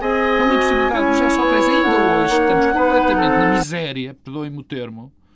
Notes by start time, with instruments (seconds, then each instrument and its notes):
0.00 bassoon C4, clarinet G#4, oboe D#5, flute G#5
0.45 clarinet F#4
0.92 bassoon C#4, clarinet E4, oboe C#5
1.37 bassoon B3
1.82 bassoon A3, flute F#5
2.27 bassoon A#3, clarinet D#4
2.49 clarinet C#4
2.74 bassoon B3, clarinet D#4, oboe B4
3.16 bassoon C4, oboe A4